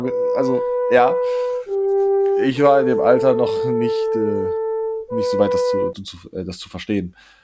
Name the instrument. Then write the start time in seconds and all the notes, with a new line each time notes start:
horn
0.00 B4
1.66 G4
2.55 A4
5.08 B4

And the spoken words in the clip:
Also, ja, ich war in dem Alter noch nicht, äh, nicht so weit, das zu, zu, äh, das zu verstehen.